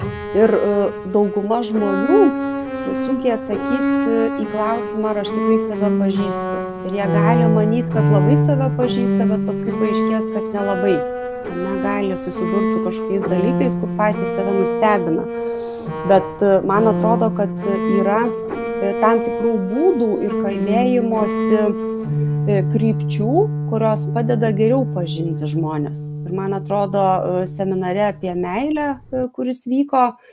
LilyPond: \new Staff \with { instrumentName = "double bass" } { \time 4/4 \tempo 4 = 68 gis2 cis'4 c'4 | cis'4 gis4 a8 g8 fis4 | e4 d4 g4 a4 | b4 c'4 a4 f4 |
ais2 dis4 f4 | a4 ais2 a16 g8. | a4 d2.~ | d1 | }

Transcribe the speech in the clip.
Ir dauguma žmonių sunkiai atsakys į klausimą, ar aš tikrai save pažįstu. Ir jie gali manyti, kad labai save pažįsta, bet paskui paaiškės, kad nelabai. Ar negali susidurti su kažkokiais dalykais, kur patys save nustebina. Bet e, man atrodo, kad yra e, tam tikrų būdų ir kalbėjimosi e, krypčių, kurios padeda geriau pažinti žmonės. Ir man atrodo, seminare apie meilę, kuris vyko,